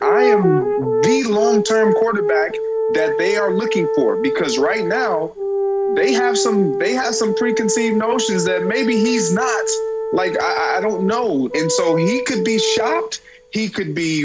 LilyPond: \new Staff \with { instrumentName = "horn" } { \time 4/4 \tempo 4 = 146 gis'4 fis'8 gis'8 a'4 gis'4 | a'4 gis'4 a'2~ | a'1~ | a'4 g'2.~ |
g'4 a'2.~ | a'1~ | a'1 | b'2 a'2 | }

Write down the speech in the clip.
I am the long-term quarterback that they are looking for. Because right now they have some they have some preconceived notions that maybe he's not. Like I, I don't know. And so he could be shocked he could be